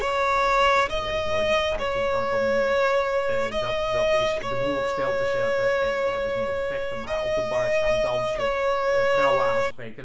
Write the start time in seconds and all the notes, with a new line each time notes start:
0.00 C#5
0.89 D#5
1.78 C#5
3.51 D#5
4.42 C#5
7.07 D#5
8.39 C#5